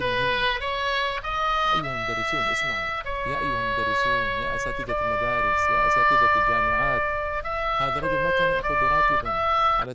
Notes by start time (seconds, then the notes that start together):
0.00 B4
0.60 C#5
1.23 D#5
1.82 E5
3.04 C#5
4.87 D5
7.43 E5
8.02 C5
8.62 D5
9.24 E5